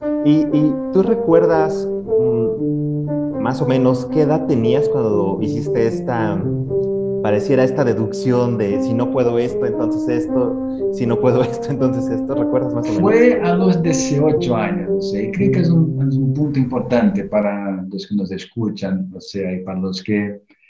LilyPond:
\new Staff \with { instrumentName = "tuba" } { \time 4/4 \tempo 4 = 117 d'4 c'4 ais8 a8 g4 | a4 d4 d'8 c'8 b4 | c'4 a4 f8 d8 g8 f8 | e8 c8 g2.~ |
g4 c'4 ais8 gis8 dis'4 | c'4 g8 gis8 ais4 c'4 | d'4 dis'4 gis8 ais8 c'4 | f4 g4 c2 | }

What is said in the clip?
¿Y, y tú recuerdas mm, más o menos, ¿qué edad tenías cuando hiciste esta, pareciera esta deducción de si no puedo esto, entonces esto, si no puedo esto, entonces esto? ¿Recuerdas más o menos? Fue a los 18 años, o sea, y creo que es un, es un punto importante para los que nos escuchan, o sea, y para los que